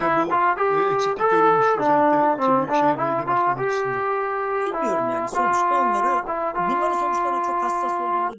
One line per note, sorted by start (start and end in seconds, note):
0.00 0.27 E4
0.30 0.56 F4
0.56 1.16 G4
1.19 1.78 A4
1.78 2.37 D4
2.37 2.67 C4
2.68 2.97 D4
2.97 3.26 E4
3.26 3.56 F4
3.57 4.72 G4
4.72 5.32 E4
5.34 6.23 F4
6.27 6.54 E4
6.54 8.32 F4